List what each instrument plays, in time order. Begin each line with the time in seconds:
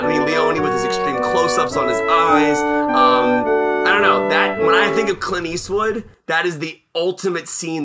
0.00 tuba B3, trombone D4, horn F#4, trumpet D5
0.28 trombone E4, horn G#4
0.55 tuba F#3, trombone F#4, horn A#4, trumpet C#5
1.12 tuba B3, horn B4, trumpet D5
1.70 tuba C#4, trombone E4, horn A4, trumpet E5
2.26 tuba D4, trombone D4, trumpet F#5
2.86 tuba B3, horn B4, trumpet G5
3.42 tuba A3, horn F#4, trumpet F#5
3.98 tuba G3, horn B4, trumpet E5
4.55 tuba A3, trombone C#4, horn A4
4.85 horn G4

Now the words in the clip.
And the Leone with his extreme close-ups on his eyes. Um, I don't know that when I think of Clint Eastwood, that is the ultimate scene